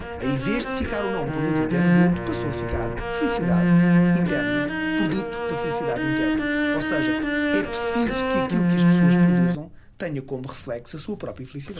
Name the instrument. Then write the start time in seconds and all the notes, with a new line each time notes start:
cello
0.00 A#3
0.22 C4
0.41 C#4
0.63 C4
0.86 A#3
1.27 D#3
1.70 F3
2.12 A#2
2.98 A#3
3.40 F3
4.27 D4
4.68 D#4
5.12 A#3
5.96 D#4
6.38 D4
6.80 D#4
7.22 D4
7.64 A#3
8.09 C4
8.49 F3